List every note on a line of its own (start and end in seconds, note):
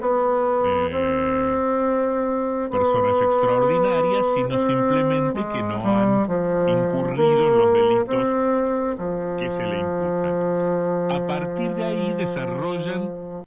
0.00 0.90 B3
0.91 2.69 C4
2.69 4.49 B3
4.49 5.34 C4
5.34 5.78 G#3
5.83 6.27 G3
6.27 7.16 F3
7.16 8.05 A#3
8.06 8.96 C4
8.98 13.44 F3